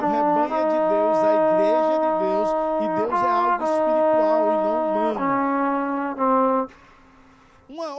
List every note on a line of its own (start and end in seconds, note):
0.00 0.49 D4
0.49 3.08 D#4
3.11 3.60 F4
3.60 5.15 D#4
5.18 6.16 C#4
6.16 6.68 C4